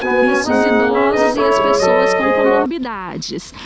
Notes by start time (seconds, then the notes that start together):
0.00 B3 F#4 G#5
0.26 C#4
0.45 C4 D#4 G#4 F#5
0.88 C#4 E5
1.12 B3 D#4 D#5
1.35 A3 E4 C#5
1.57 G#3
1.78 F#3 A4 D#5
2.21 G#3 G#4 C5
2.44 F#4